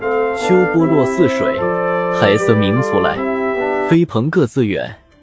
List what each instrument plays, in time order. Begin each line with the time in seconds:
0.00 tuba A3, trombone C4, horn A4, trumpet F5
0.39 tuba B3, trombone D4
0.77 tuba C4, trombone E4, horn G4, trumpet E5
1.17 horn C5
1.57 tuba F3, trombone A4, trumpet D5
2.37 tuba G3, trombone G4, horn B4
2.75 trombone F4, horn A4
3.13 tuba C4, trombone E4, horn G4, trumpet E5
3.54 tuba B3, trombone D4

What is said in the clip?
秋波落泗水，海色明簇来。飞蓬各自远，